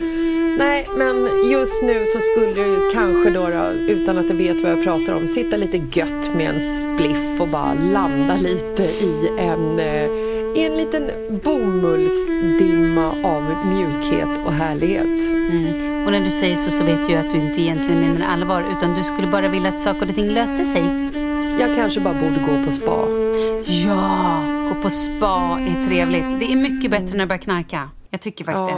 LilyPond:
\new Staff \with { instrumentName = "viola" } { \time 4/4 \tempo 4 = 71 e'4 g'4 a'4 g'8 f'8 | e'2. d'4~ | d'4 cis'4 a2~ | a4. fis'4 e'4 d'8~ |
d'4. e'4 d'4.~ | d'4 cis'8 d'2~ d'8 | cis'4 d'4 cis'4 a4 | d'2 c'2 | }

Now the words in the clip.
Nej, men just nu så skulle jag ju kanske då, då, utan att jag vet vad jag pratar om, sitta lite gött med en spliff och bara landa lite i en, eh, i en liten bomullsdimma av mjukhet och härlighet. Mm. Och när du säger så så vet jag att du inte egentligen menar allvar utan du skulle bara vilja att saker och ting löste sig. Jag kanske bara borde gå på spa. Ja, gå på spa är trevligt. Det är mycket bättre när du börjar knarka. Jag tycker faktiskt Mm.